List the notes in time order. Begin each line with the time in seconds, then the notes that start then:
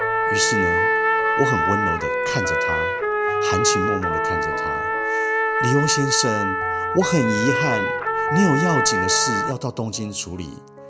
0.00 A4
2.00 B4
3.01 G#4
4.02 A4
7.00 B4
8.05 A4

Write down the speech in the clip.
于是呢，我很温柔的看着他，含情脉脉的看着他，李欧先生，我很遗憾，你有要紧的事要到东京处理，